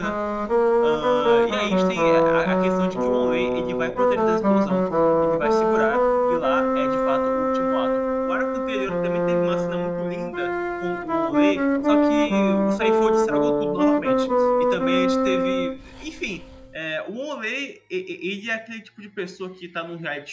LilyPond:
\new Staff \with { instrumentName = "bassoon" } { \time 4/4 \tempo 4 = 122 gis4 ais4 b8 ais8 gis8 fis8 | e4 fis4 b,2 | b8 a8 g8 fis8 e4 a4 | b4 c'2.~ |
c'2 f2~ | f4 f'4. e'8 d'8 cis'8 | d'4 g4 a4 d4 | d'8 c'8 b4 c'2 | }